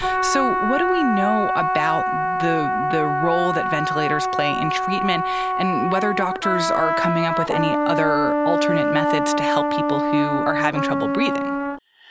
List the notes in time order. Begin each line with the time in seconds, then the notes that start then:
0.01 F#4
6.42 E4
7.51 D4
10.72 C#4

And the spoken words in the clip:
So what do we know about the the role that ventilators play in treatment and whether doctors are coming up with any other alternate methods to help people who are having trouble breathing?